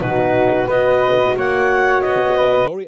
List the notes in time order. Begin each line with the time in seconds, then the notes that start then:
0.00 B2 D#4 F#4 B4
0.66 B3 F#4 B4 D#5
1.36 A#3 C#5 F#5
2.01 B3 D#5
2.36 B4